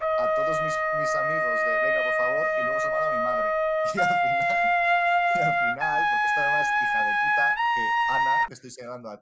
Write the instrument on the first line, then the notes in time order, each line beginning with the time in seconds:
trumpet
0.00 D#5
3.96 F5
5.80 G#5
7.56 A#5